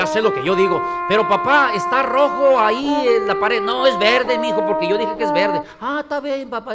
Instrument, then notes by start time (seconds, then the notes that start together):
trombone
0.00 D#4
0.22 G4
0.46 F4
2.85 D4
3.05 G4
3.76 F4
4.26 D#4
5.17 D4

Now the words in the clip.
hace lo que yo digo. Pero papá, está rojo ahí en la pared. No, es verde, mi hijo, porque yo dije que es verde. Ah, está bien, papá,